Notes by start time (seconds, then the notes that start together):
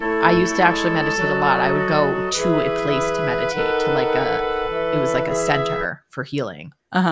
0.00 A3 E4 A4 C#5
0.59 G#3
1.16 F#3 F#4 D#5
2.33 E3 G#4 B4 E5
3.50 D#3 A4 F#5
4.70 E3 E5
5.26 G#4 E5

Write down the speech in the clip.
i used to actually meditate a lot i would go to a place to meditate to like a it was like a center for healing Uh-huh.